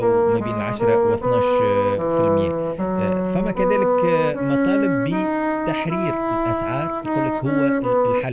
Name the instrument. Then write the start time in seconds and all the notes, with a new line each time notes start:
bassoon
0.00 A#3
0.39 G#3
0.78 A#3
1.20 B3
1.96 E3
2.77 F#3
3.54 B3
4.34 C#4
5.10 D#4
5.88 E4
7.04 D#4
7.43 C#4
7.82 B3